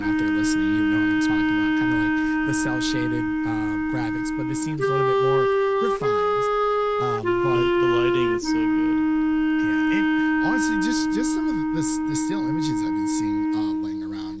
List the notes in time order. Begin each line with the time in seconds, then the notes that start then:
0.00 D#4
4.78 G4
6.00 G#4
7.23 F4
8.41 D#4